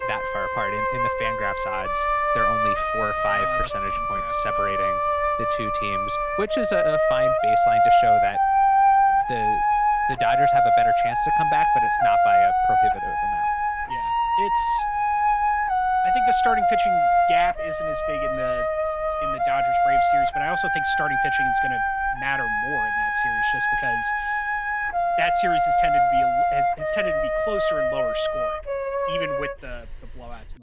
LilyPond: \new Staff \with { instrumentName = "flute" } { \time 4/4 \tempo 4 = 65 c''2 d''4 dis''4 | d''2. dis''4 | f''4 g''4 gis''4 f''4 | gis''4 f''8 fis''8 gis''4 ais''4 |
gis''4 fis''4 f''4 dis''4~ | dis''4 f''4 g''2 | gis''2. f''4~ | f''4 dis''2 cis''4 | }